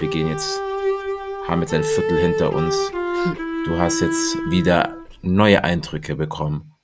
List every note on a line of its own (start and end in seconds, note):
0.00 1.67 G4
1.67 2.52 A4
2.52 2.92 G4
2.92 3.35 F4
3.37 5.06 E4